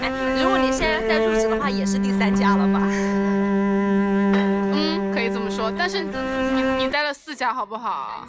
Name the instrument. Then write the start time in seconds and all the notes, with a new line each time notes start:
cello
0.00 C4
0.81 A3
1.62 G3
6.12 C4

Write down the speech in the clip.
哎，如果你现在在入职的话，也是第三家了吧？嗯，可以这么说，但是你你待了四家，好不好？